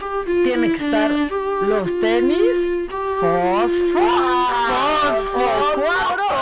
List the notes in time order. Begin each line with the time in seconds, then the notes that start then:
0.00 G4
0.26 F4
0.54 E4
0.78 D4
1.29 G4
1.82 F4
2.90 G4
3.41 F4
4.48 G4